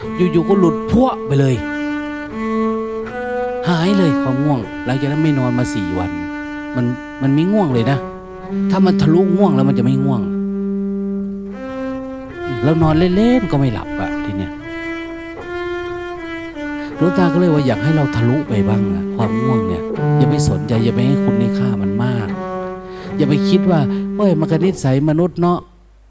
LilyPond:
\new Staff \with { instrumentName = "double bass" } { \time 4/4 \tempo 4 = 78 a2 d'4 a4 | b4 cis'4 d'2~ | d'2 fis4 g4~ | g2. c'4 |
f'4 e'4 d'4 e'4 | f'4 e'8 d'8 cis'4 d'4 | g4 a4 d4 g4~ | g4 fis4 g2 | }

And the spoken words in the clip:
อยู่ๆก็หลุดพวไปเลยหายเลยความง่วง หลังจากนั้นไม่นอนมาสี่วันมันมันไม่ง่วงเลยนะถ้ามันทะลุง่วงแล้วมันจะไม่ง่วงเรานอนเล่นๆก็ไม่หลับอะทีเนี้ยหลวงตาก็เลยว่าอยากให้เราทะลุไปบ้างอะความง่วงเนี่ยอย่าไปสนใจอย่าไปให้คุณในค่ามันมากอย่าไปคิดว่าเฮ้ยมันกนิสัยมนุษย์เนาะ